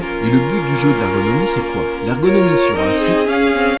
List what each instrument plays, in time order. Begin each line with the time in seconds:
0.00 cello A#3, viola C#4, violin F4 A#4
2.22 viola F4, violin A#4 C#5
2.75 cello C4, viola D#4, violin D#5
2.99 violin G#4
3.24 viola C#4, cello C#4, violin F5
3.54 viola C4